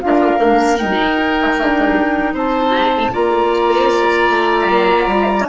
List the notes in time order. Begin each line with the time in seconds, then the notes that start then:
0.00 D4 F4 A#4 F5
0.38 A#3 D4
0.77 D#4 G5
1.60 D4
2.33 C4 C5 A5
3.11 A#3 F4 D5 A#5
4.29 A3
4.69 A#3
5.06 G3